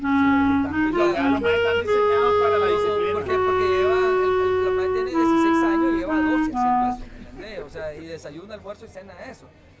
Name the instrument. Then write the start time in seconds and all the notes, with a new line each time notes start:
clarinet
0.00 C#4
0.68 D#4
0.91 F4
1.15 C#4
1.40 A#4
1.84 G#4
3.26 F#4
5.10 E4
6.04 D#4
6.50 B3